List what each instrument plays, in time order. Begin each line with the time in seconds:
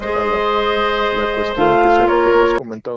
0.00 bassoon G#3, clarinet G#4, oboe C5, flute D#5
1.55 bassoon A3, clarinet F4, flute F5
2.07 bassoon A#3, oboe A#4, flute C#5